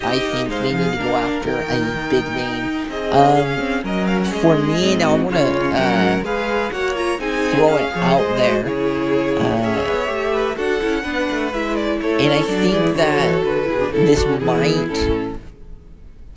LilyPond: <<
  \new Staff \with { instrumentName = "violin" } { \time 4/4 \tempo 4 = 125 dis''4 f''2 g''4~ | g''2 dis''4 f''4 | dis''8 f''16 fis''16 dis''2 cis''4 | fis''4 f''4 fis''8 ais''8 gis''4 |
f''4 dis''4 cis''2 | e''2 fis''2 | e''8 d''8 cis''4 d''4 cis''4 | b'4 a'8 fis'8 gis'4 a'4 | }
  \new Staff \with { instrumentName = "violin" } { \time 4/4 g'4 c''8 gis'8 ais'2~ | ais'2 gis'2 | ais'4 gis'4. fis'8 f'4 | ais'4 b'4 cis''4 gis'4~ |
gis'8 cis''8 c''4 gis'2 | cis''4. b'8 a'4 b'4~ | b'4 a'4. gis'8 a'4~ | a'8 gis'8 a'4 e'2 | }
  \new Staff \with { instrumentName = "viola" } { \time 4/4 dis'2 d'4 dis'4~ | dis'2. cis'8 c'8 | cis'2 c'4 cis'4~ | cis'4 gis'4 fis'8 f'8 dis'4 |
cis'8 gis'4 fis'8 e'2 | gis'4 g'4 fis'8 e'8 d'4 | e'2 d'8 e'8 fis'4~ | fis'8 e'16 d'16 e'8 d'16 cis'16 b4 cis'4 | }
  \new Staff \with { instrumentName = "cello" } { \time 4/4 c'8 ais8 gis8 f8 ais4 dis4~ | dis4 dis'4 c'4 cis'4 | fis4 gis4 gis,4 cis4 | fis4 gis4 ais4 c'4 |
cis'8 f8 gis4 cis2 | cis'8 b8 a4 d'8 cis'8 b8 a8 | gis4 a8 cis'8 fis8 e8 d8 e8 | d8 b,8 cis8 d8 e4 a,4 | }
>>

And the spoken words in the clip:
I think they need to go after a big name. Um, for me, now I'm going to uh, throw it out there. Uh, and I think that this might.